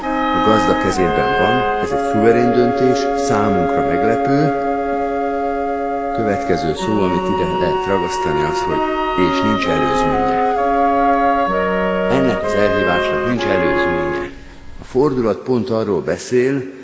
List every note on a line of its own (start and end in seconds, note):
0.00 0.93 C4
0.00 0.94 D#4
0.00 0.96 D#5
0.00 0.91 G#5
0.91 1.87 G#3
0.91 6.78 G#4
0.91 1.88 C5
0.91 1.85 F#5
1.87 6.79 C#4
1.87 8.68 C#5
1.87 6.76 F5
6.76 7.71 F#3
6.76 9.59 F#4
6.76 9.57 A#5
7.71 8.18 F#4
8.20 8.66 F4
8.68 9.15 D#4
8.68 10.55 D#5
9.15 9.60 C#4
9.60 10.53 C4
9.60 11.49 G#4
9.60 10.11 G#5
10.11 10.55 F#5
10.55 11.46 C#4
10.55 12.42 C#5
10.55 11.49 F5
11.46 12.40 F#3
11.46 12.42 A#4
11.46 13.35 D#5
12.42 13.35 G#3
12.42 12.88 G#4
12.42 13.35 C5
12.88 13.35 F#4
13.35 14.29 C#3
13.35 14.30 F4
13.35 14.30 G#4
13.35 14.29 C#5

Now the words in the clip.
a gazda kezében van, ez egy szuverén döntés, számunkra meglepő. Következő szó, amit ide lehet ragasztani, az, hogy és nincs előzménye. Ennek az elhívásnak nincs előzménye. A fordulat pont arról beszél,